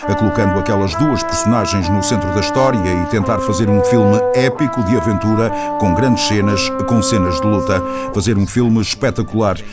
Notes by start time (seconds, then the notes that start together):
0.01 D4
0.91 E4
1.81 D4
3.20 C4
3.64 B3
4.57 E4
5.46 D4
6.39 C4